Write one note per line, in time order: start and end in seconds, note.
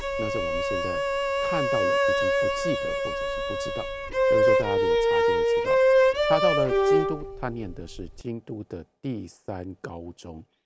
0.00 4.10 C#5
4.12 4.63 C5
4.63 5.64 A#4
5.64 6.14 C5
6.14 6.65 D5
6.69 7.20 G4